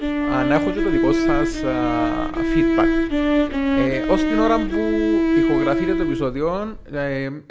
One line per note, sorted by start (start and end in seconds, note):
0.00 0.76 D4
0.76 1.53 E4
1.53 2.31 D#4
2.35 3.10 E4
3.10 3.49 D4
3.51 3.90 C#4
3.90 4.68 D#4
4.70 6.26 E4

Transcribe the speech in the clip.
να έχω και το δικό σας feedback. Ε, Ω την ώρα που ηχογραφείτε το επεισόδιο, ε, είναι